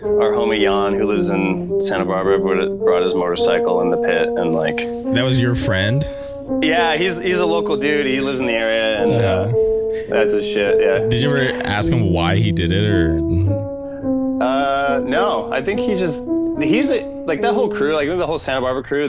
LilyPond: \new Staff \with { instrumentName = "tuba" } { \time 4/4 \tempo 4 = 107 gis4 g4 f4 g8 f8 | g4 a4 ais2~ | ais4 c'4 cis'4. c'8 | ais4 gis2 cis'4 |
ais4 a4 gis4 a4 | b4 e2 e'4 | cis'4 c'4 cis'8 b8 ais4 | b4 e'8 dis'8 cis'4 gis4 | }